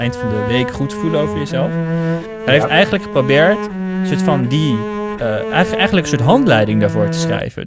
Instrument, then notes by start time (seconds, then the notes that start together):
cello
0.00 B3
0.74 G#3
1.49 E3
2.21 A3
2.96 G#3
3.70 F#3
4.44 G#3
5.20 A3
5.93 D3
6.68 E3